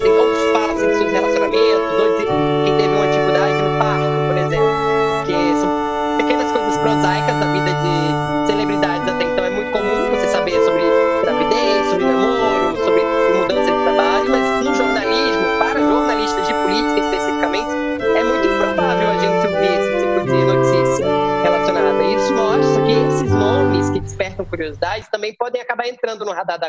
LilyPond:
<<
  \new Staff \with { instrumentName = "violin" } { \time 4/4 \tempo 4 = 80 cis''4 b'4 cis''4 d''4~ | d''2 e''4 fis''4~ | fis''1~ | fis''4 e''8 d''8 c''4 d''4 |
e''4 c''4 d''4 e''8 f''8 | g''4 fis''2. | e''4 d''2 c''4 | d''4 b'4 a'4 g'4 | }
  \new Staff \with { instrumentName = "clarinet" } { \time 4/4 a'4 b'4 a'2~ | a'1~ | a'1 | b'2 a'4. g'8~ |
g'4 a'4 g'2 | a'2.~ a'8 b'8 | c''4. b'16 a'16 b'4 g'4 | a'4. g'4 fis'8 d'4 | }
  \new Staff \with { instrumentName = "saxophone" } { \time 4/4 e'2. fis'4~ | fis'2 cis'4 d'4~ | d'1~ | d'4 b4 e'4 d'4 |
c'8 d'8 e'4 d'4 c'8 d'8 | e'4 d'2. | e'4 a'4 g'8 f'8 e'4 | d'2 c'4 b4 | }
  \new Staff \with { instrumentName = "tuba" } { \time 4/4 a4 gis4 a4 d4~ | d2 a4 d'4~ | d'4 d2 d'4 | b4 gis4 a4 b4 |
c'8 b8 a4 b4 c'4 | cis'4 d'2. | a8 g8 f4 g4 c4 | fis4 g4 d4 g,4 | }
>>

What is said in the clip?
Tem, ou fala-se de seus relacionamentos, ou de quem teve uma dificuldade no parto, por exemplo. Porque são pequenas coisas prosaicas da vida de celebridades até então. É muito comum você saber sobre gravidez, sobre namoro, sobre mudança de trabalho, mas no jornalismo, para jornalistas de política especificamente, é muito improvável a gente ouvir esse tipo de notícia relacionada. Isso mostra que esses nomes que despertam curiosidade também podem acabar entrando no radar da